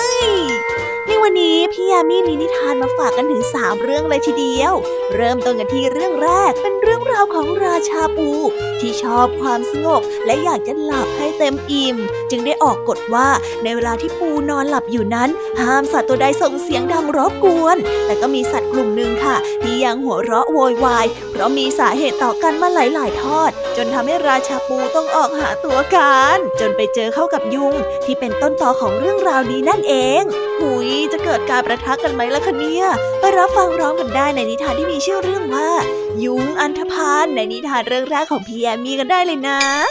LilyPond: \new Staff \with { instrumentName = "horn" } { \time 4/4 \tempo 4 = 51 ais'4 gis'8 ais'8 b'4 ais'4 | b'2 gis'2~ | gis'2 ais'2~ | ais'4 a'4 f'8 cis'8 gis'4~ |
gis'4 ais'4 gis'2 | cis''2 c''4 cis''4 | c''4 gis'2 ais'4 | c''4 cis''4 gis'4 fis'4 | }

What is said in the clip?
ย ในวันนี้พี่ยามีมีนิทานมาฝากกันถึง 3 เรื่องเลยทีเดียว เริ่มต้นกันที่เรื่องแรกเป็นเรื่องราวของราชาปูที่ชอบความสงบและอยากจะหลับให้เต็มอิ่มจึงได้ออกกฎว่าในเวลาที่ปูนอนหลับอยู่นั้นห้ามสัตว์ตัวใดส่งเสียงดังรบกวน แต่ก็มีสัตว์กลุ่มหนึ่งค่ะ ที่ยังหัวเราะโวยวาย เพราะมีสาเหตุต่อกันมาหลาย ๆ ทอด จนทำให้ราชาปูต้องออกหาตัวกันจนไปเจอเข้ากับยุงที่เป็นต้นตอของเรื่องราวนี้นั่นเองหุยจะเกิดการประทะกันไหมล่ะคะเนี่ยไปรับฟังร้องกันได้ในนิทานที่มีชื่อเรื่องว่ายุงอันธพาลในนิทานเรื่องแรกของพี่แยมีกันได้เลยนะ